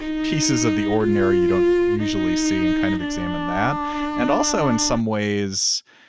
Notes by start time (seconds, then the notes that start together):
0.00 D#4
1.00 F4
1.99 D#4
2.99 D4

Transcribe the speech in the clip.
pieces of the ordinary you don't usually see and kind of examine that. And also in some ways